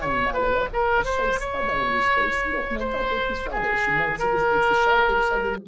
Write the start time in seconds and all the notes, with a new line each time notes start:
0.00 C#5
0.33 B4
0.73 A#4
1.04 C5
1.40 C#5
2.79 C5
3.51 G#4
4.19 A#4